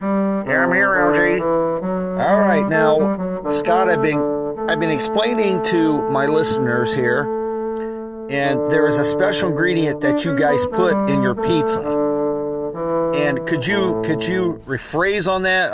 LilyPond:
\new Staff \with { instrumentName = "bassoon" } { \time 4/4 \tempo 4 = 132 g4 c4 d4 e4 | fis4 g4 a8 g8 fis8 d8 | a4 d4 a2~ | a1~ |
a2~ a8 d4.~ | d2 d'8 cis'8 b8 a8 | g4 a4 d2 | e2 a,2 | }